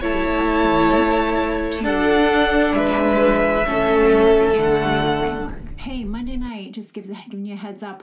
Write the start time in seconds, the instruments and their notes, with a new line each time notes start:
0.00 cello A3, viola E4, violin C#5 A5
1.81 viola D4, cello D4, violin A4 F#5
2.74 cello G#3, violin B4 E5
3.65 cello A3, viola C#4, violin A4
4.55 cello D3, viola A3, violin F#5